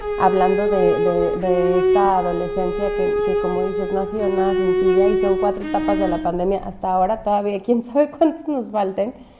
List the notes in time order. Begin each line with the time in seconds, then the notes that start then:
0.00 G#4
1.42 F#4
2.12 G#4
4.19 F#4
5.62 D#4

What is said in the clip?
hablando de, esta adolescencia que, que, como dices, no ha sido nada sencilla y son cuatro etapas de la pandemia hasta ahora, todavía quién sabe cuántos nos falten,